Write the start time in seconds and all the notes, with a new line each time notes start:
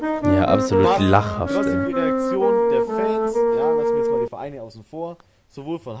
0.00 D#4
0.21 D4
0.45 C4
0.70 A#3
0.94 G#3
1.42 C#4
1.90 C4
2.39 A#3
2.86 A3
3.32 A#3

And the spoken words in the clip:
ja, absolut lachhaft. Trotzdem ey. die Reaktion der Fans, ja, lassen wir jetzt mal die Vereine außen vor, sowohl von